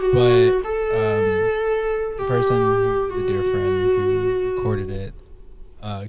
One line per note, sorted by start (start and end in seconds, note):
0.00 0.62 F#4
0.64 2.18 A4
2.18 3.09 G4
3.09 4.95 F#4